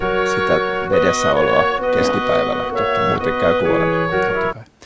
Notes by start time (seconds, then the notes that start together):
0.00 F#3 F#4 A#4 C#5
0.89 B3 B4 D#5
1.35 A#3 C#5
1.78 B3 D#5
1.85 B4
2.71 A#3 C#5 E5
3.19 B3 B4 D#5
3.63 E3 G#4 C#5
4.09 F#3 F#4 A#4
4.34 E4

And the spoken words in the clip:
sitä vedessäoloa keskipäivällä. Totta kai. Muuten käy kuolema. Totta kai.